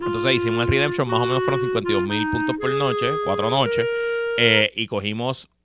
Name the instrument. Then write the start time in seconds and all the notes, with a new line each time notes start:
clarinet
0.00 F4
1.06 F#4
1.82 F4
2.07 D#4
2.58 G#4
3.61 A#4